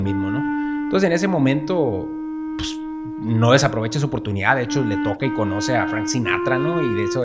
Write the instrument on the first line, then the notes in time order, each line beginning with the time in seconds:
clarinet
0.00 D4
1.03 D#4
4.64 D4
5.18 D#4
6.21 F4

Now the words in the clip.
mismo, ¿no? Entonces, en ese momento, no desaprovecha su oportunidad. De hecho, le toca y conoce a Frank Sinatra, ¿no? Y de eso